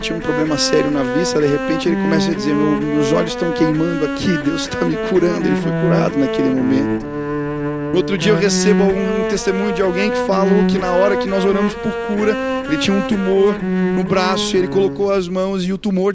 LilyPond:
\new Staff \with { instrumentName = "cello" } { \time 4/4 \tempo 4 = 128 a8 b8 c'4 b4 c'4 | g4 gis4 a4 b4 | cis'4 d'8 cis'8 b8 a8 gis8 fis8 | e4 a4 a,4 d4~ |
d4. e8 fis4 a4 | ais4 b4 fis4 b4 | ais8 gis8 ais4 c'4 cis'8 c'8 | ais8 gis8 fis4 gis4 cis4 | }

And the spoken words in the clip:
tinha um problema sério na vista, de repente ele começa a dizer: Meu, Meus olhos estão queimando aqui, Deus está me curando. Ele foi curado naquele momento. Outro dia eu recebo um, um, testemunho de alguém que falou que na hora que nós oramos por cura, ele tinha um tumor no braço, ele colocou as mãos e o tumor